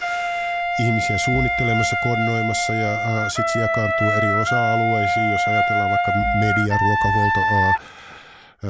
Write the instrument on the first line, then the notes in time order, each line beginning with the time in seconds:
trumpet
0.01 F5
3.35 E5
4.44 F5
6.69 A5